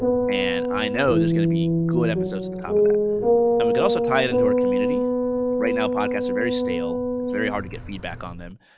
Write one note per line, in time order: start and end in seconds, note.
0.00 1.07 B3
1.08 2.13 E3
2.13 2.66 F#3
2.67 3.21 G#3
3.21 4.29 A#3
4.30 7.51 B3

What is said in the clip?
and I know there's going to be good episodes at the top of that. And we could also tie it into our community. Right now, podcasts are very stale. It's very hard to get feedback on them